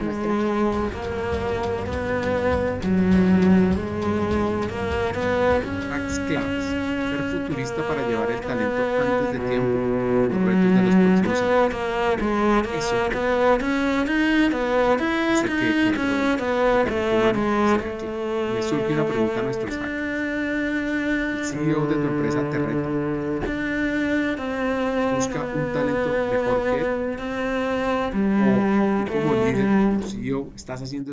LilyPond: \new Staff \with { instrumentName = "cello" } { \time 4/4 \tempo 4 = 64 gis4 ais4 b4 fis4 | gis4 ais8 b8 cis'2 | ais4 b4 b,4 fis4 | b8 ais8 gis8 ais8 b8 cis'8 dis'8 b8 |
e'8 dis'8 cis'8 b8 a8 gis8 a4~ | a4 d'2 d4~ | d4 d'4 c'4 b4~ | b4 c'4 g4 a8 g8 | }